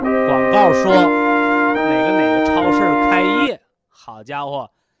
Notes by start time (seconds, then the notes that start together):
0.00 C4 G4 C5 D#5
0.88 D4 F4 A#4 F5
1.74 D#4 G5
2.61 D4 F4 F5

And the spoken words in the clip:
广告说哪个哪个超市开业，好家伙，